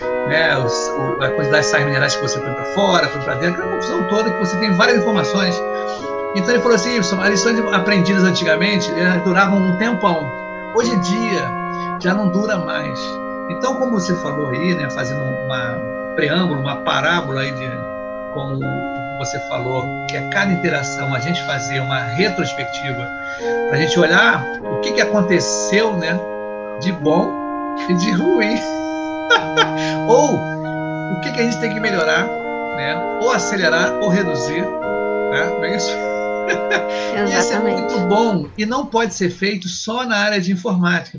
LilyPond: <<
  \new Staff \with { instrumentName = "trumpet" } { \time 4/4 \tempo 4 = 50 b'8 cis''8 dis''4 e''4 dis''4~ | dis''4 cis''2 c''4~ | c''4 cis''4 dis''2~ | dis''2.~ dis''8 f''8~ |
f''2.~ f''8 g''8~ | g''8 gis''2. g''8~ | g''4. fis''4 f''4. | dis''4 f''2. | }
  \new Staff \with { instrumentName = "horn" } { \time 4/4 fis'4 c''4 cis''2 | c''4 gis'4 ais'4 gis'4~ | gis'1~ | gis'1~ |
gis'2.~ gis'8 ais'8~ | ais'8 c''2 ais'4.~ | ais'2.~ ais'8 gis'8 | fis'4 b'4 c''4 ais'8 gis'8 | }
  \new Staff \with { instrumentName = "trombone" } { \time 4/4 dis'4 gis'2 a'4 | gis'8 fis'8 e'4~ e'16 dis'4.~ dis'16~ | dis'4 f'4 c'2~ | c'2.~ c'8 cis'8~ |
cis'1~ | cis'8 dis'2 f'4 dis'8~ | dis'2. d'4 | dis'2. d'4 | }
  \new Staff \with { instrumentName = "tuba" } { \time 4/4 b8 ais8 gis4 cis'4 fis4 | gis4 cis'4 g4 gis4 | fis4 f4 gis2~ | gis2.~ gis8 cis'8~ |
cis'8 cis2 cis'4 ais8~ | ais8 gis2 d'4 dis'8~ | dis'8 dis2 ais4. | b8 ais8 gis2 ais4 | }
>>